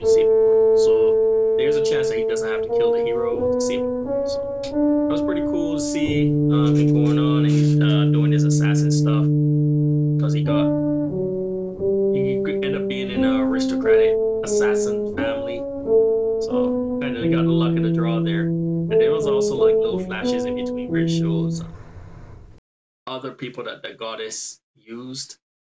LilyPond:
\new Staff \with { instrumentName = "tuba" } { \time 4/4 \tempo 4 = 89 a1 | ais4 b4 cis'4 d'4~ | d'4 d2.~ | d2.~ d8 d'8~ |
d'8 fis4 g2 c'8~ | c'8 a4 gis4 cis'4 a8~ | a8 b4 e2~ e8 | a8 gis8 a8 fis8 b4 e4 | }